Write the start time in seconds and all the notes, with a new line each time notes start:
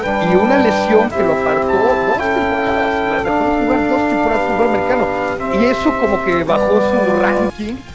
0.00 G3 D4 B4 G5
1.09 C4 E4 G4 E5
1.68 A5
2.17 C#4 A4 G5
3.23 D4 F5
4.30 B3 G4
5.37 C4 E5
6.46 G3 B3 D5
6.99 F4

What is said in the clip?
y una lesión que lo apartó dos temporadas, dejó de jugar dos temporadas de fútbol americano. Y eso como que bajó su ranking,